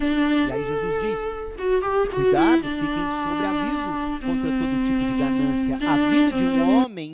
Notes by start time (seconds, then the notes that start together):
0.00 D4
0.50 A4
1.58 F#4
1.81 G4
2.11 F#4
2.36 E4
2.62 D4
4.21 C4
5.81 D4
6.31 C4